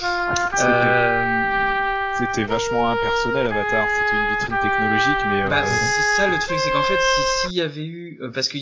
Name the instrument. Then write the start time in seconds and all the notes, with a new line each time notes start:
oboe
0.00 F4
0.50 G4
2.48 A#4
3.49 G#4
4.50 G4
5.50 G#4
6.48 C5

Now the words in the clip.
euh, c'était vachement impersonnel Avatar, c'était une vitrine technologique, mais bah, euh... c'est ça le truc, c'est qu'en fait, si s'il y avait eu, euh, parce qu'il